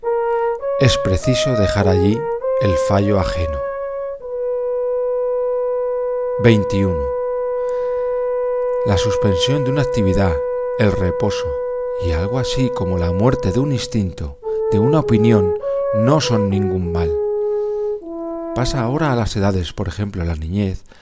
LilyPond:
\new Staff \with { instrumentName = "horn" } { \time 4/4 \tempo 4 = 100 ais'4 cis''4 dis''4 gis'8 ais'8 | c''4 cis''2 b'4~ | b'1~ | b'1~ |
b'1~ | b'1 | a'4 gis'4 cis''4 b'8 fis'8 | gis'2 e'2 | }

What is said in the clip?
Es preciso dejar allí el fallo ajeno. 21. La suspensión de una actividad, el reposo y algo así como la muerte de un instinto, de una opinión, no son ningún mal. Pasa ahora a las edades, por ejemplo, la niñez,